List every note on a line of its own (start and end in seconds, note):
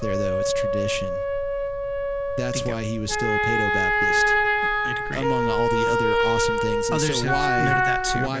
0.00 3.08 C#5
3.08 5.15 G#4
5.21 7.26 A#4
7.26 8.28 F#4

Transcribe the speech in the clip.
there, though? It's tradition. That's why he was still a Paedo Baptist, I'd agree. among all the other awesome things. And Others so have why noted that too. why